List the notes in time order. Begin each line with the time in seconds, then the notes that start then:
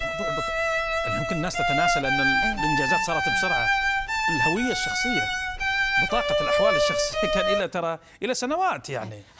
0.00 E5
1.54 F5
2.03 G5
2.57 A5
3.08 G5
4.07 A5
4.56 F#5
5.59 G5
6.09 D5
7.13 D#5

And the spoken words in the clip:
موضوع البط... يمكن الناس تتناسى لأن إيه. الإنجازات صارت بسرعة. الهوية الشخصية بطاقة الأحوال الشخصية كان إلى ترى إلى سنوات يعني.